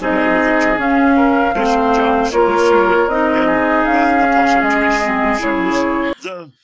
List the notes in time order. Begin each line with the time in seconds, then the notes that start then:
0.00 C4 D#4 G#4 D#5
0.77 C#4 F5
1.16 A#4
1.54 A3 C4 C5
2.31 A#3 F4 A#4 C#5
3.07 C4 D#4 D#5
3.46 G#4
3.85 C#4 F5
4.23 C#4
4.62 G#3 D#5
5.01 C4
5.38 C#3 E4 C#5